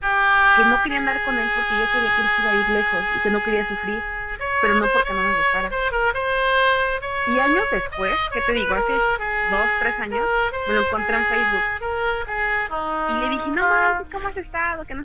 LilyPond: \new Staff \with { instrumentName = "oboe" } { \time 4/4 \tempo 4 = 137 g'2 gis'2~ | gis'1~ | gis'2 cis''4 c''8 cis''8~ | cis''4 c''8 ais'8 c''2 |
cis''2 dis''4 cis''8 b'8 | ais'4 gis'2 ais'4 | c''4 gis'2 ais'4 | gis'4 dis'2 f'4 | }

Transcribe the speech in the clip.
que no quería andar con él porque yo sabía que él se iba a ir lejos y que no quería sufrir, pero no porque no me gustara. Y años después, ¿qué te digo? Hace dos, tres años, me lo encontré en Facebook. Y le dije, no manches, ¿cómo has estado? Que no